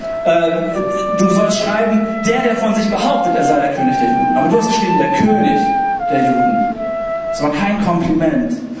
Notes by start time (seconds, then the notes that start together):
0.00 E5
0.74 D5
1.48 E5
2.98 F5
3.75 G5
4.50 A5
5.25 G5
5.99 F5
6.75 E5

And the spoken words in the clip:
Äh, du sollst schreiben, der, der von sich behauptet, er sei der König der Juden. Aber du hast geschrieben, der König der Juden. Es war kein Kompliment.